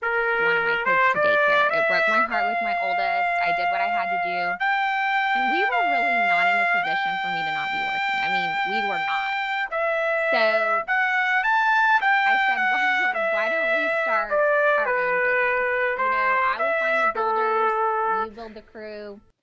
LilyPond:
\new Staff \with { instrumentName = "trumpet" } { \time 4/4 \tempo 4 = 105 ais'4. c''8 d''4 e''4 | f''1 | g''2 f''2 | g''1~ |
g''4 e''2 fis''4 | a''4 g''4 fis''4 e''4~ | e''4 d''4 b'2 | c''4 e''4 a'2 | }